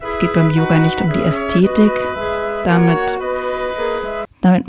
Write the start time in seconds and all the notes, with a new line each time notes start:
0.00 E4 G#4 B4 E5
0.54 D#4 F#4 F#5
1.05 C#4 G#4 E5
1.34 C#5
1.62 B3 F#4 B4 D#5
2.14 G#3 G#4 E5
2.66 A#3 F#4 C#5 F#5
3.19 B3 B4 D#5
3.75 A#3 G#4
4.02 G#3 E5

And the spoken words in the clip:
es geht beim Yoga nicht um die Ästhetik, damit, damit